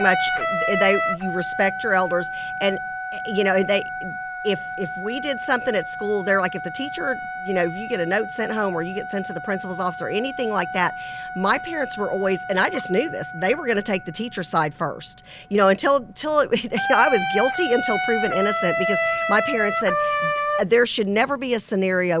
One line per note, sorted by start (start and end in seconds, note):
0.00 0.39 F#5
0.39 1.17 E5
1.19 16.75 F#5
16.75 17.53 G5
17.53 18.30 F#5
18.30 19.86 E5
19.87 20.65 D5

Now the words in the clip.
much they you respect your elders and you know they if if we did something at school, they're like if the teacher, you know, if you get a note sent home or you get sent to the principal's office or anything like that, my parents were always, and I just knew this, they were going to take the teacher's side first. You know, until until it, I was guilty until proven innocent because my parents said Uh, there should never be a scenario